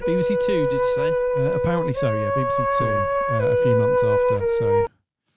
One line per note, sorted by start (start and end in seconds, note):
0.00 1.94 B4
1.94 3.39 C#5
3.39 4.38 B4
4.39 4.87 A#4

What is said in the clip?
BBC Two, did you say? Uh, apparently so, yeah. BBC Two, uh, a few months after. So